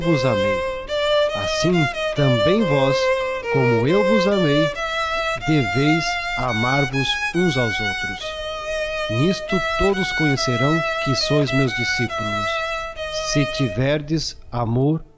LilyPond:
\new Staff \with { instrumentName = "violin" } { \time 4/4 \tempo 4 = 139 c''2 d''4 dis''4 | f''8 dis''8 d''4 c''2 | ais'4 c''4 d''4 e''4~ | e''8 f''2~ f''8 fis''4 |
gis''4 fis''2 dis''4~ | dis''2 e''4 fis''4 | e''2 dis''8 e''8 fis''4 | e''2 dis''2 | }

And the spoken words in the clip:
vos amei. Assim também vós, como eu vos amei, deveis amar-vos uns aos outros. Nisto todos conhecerão que sois meus discípulos, se tiverdes amor